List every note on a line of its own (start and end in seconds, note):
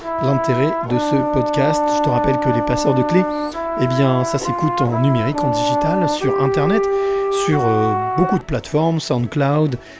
0.00 0.88 E4
0.89 3.53 D4
3.53 4.41 E4
4.42 4.86 F4
4.90 5.32 E4
5.32 6.20 D4
6.20 7.51 G4
7.51 8.39 F#4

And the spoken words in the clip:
l'intérêt de ce podcast. Je te rappelle que les passeurs de clés, eh bien, ça s'écoute en numérique, en digital, sur Internet, sur euh, beaucoup de plateformes, SoundCloud,